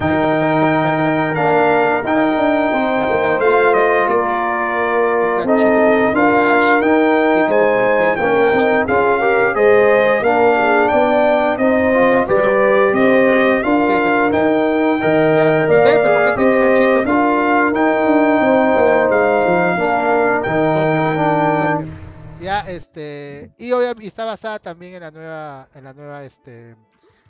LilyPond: <<
  \new Staff \with { instrumentName = "trumpet" } { \time 4/4 \tempo 4 = 88 g''2 f''4 g''4~ | g''4 f''8 dis''8 d''2 | dis''4 f''4 g''4 gis''4 | g''4 f''4 dis''4 f''4 |
g''4 dis''4 d''4 dis''4 | f''4 g''2 f''4 | dis''4 f''4 g''2 | f''2 g''2 | }
  \new Staff \with { instrumentName = "horn" } { \time 4/4 ais'1 | c''2 ais'2 | a'4 ais'2 c''4 | ais'4 gis'8 ais'8 c''4 ais'8 gis'8 |
d''4 c''4 b'4 c''4 | ais'2 dis''4 d''4 | c''4 ais'2 c''4~ | c''4 ais'2. | }
  \new Staff \with { instrumentName = "trombone" } { \time 4/4 dis'2 d'4 dis'4~ | dis'4 f'2. | dis'4 f'4 dis'2 | cis'8 dis'8 f'8 g'8 gis'4 d'4~ |
d'4 dis'8 f'8 g'2 | f'4 dis'4 ais'4. gis'8 | g'4 f'4 dis'2~ | dis'4 d'4 dis'4 d'4 | }
  \new Staff \with { instrumentName = "tuba" } { \time 4/4 dis2 ais4 dis'8 d'8 | c'8 ais8 a4 ais2 | c'4 d'4 dis'4 gis4 | ais8 c'8 cis'4 gis4 ais4 |
b4 c'4 g4 c'4 | d'4 dis'4 dis4 ais4 | c'4 d'4 dis'8 d'8 c'8 ais8 | gis8 f8 ais4 dis2 | }
>>